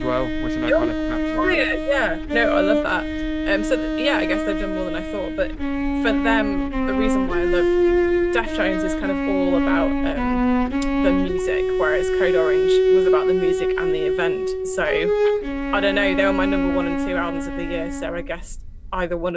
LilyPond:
\new Staff \with { instrumentName = "viola" } { \time 4/4 \tempo 4 = 105 dis'1 | d'4 dis'2.~ | dis'4.~ dis'16 cis'2 c'16~ | c'8. f'2 dis'4 cis'16~ |
cis'4.~ cis'16 b4 cis'4 fis'16~ | fis'1~ | fis'2 gis'4 cis'4~ | cis'1 | }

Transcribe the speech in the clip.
well, which I know kind of brilliant. Yeah, no, I love that. Um, so th- yeah, I guess they've done more than I thought. But for them, the reason why I love Deftones is kind of all about um, the music, whereas Code Orange was about the music and the event. So I don't know. They were my number one and two albums of the year. So I guess either one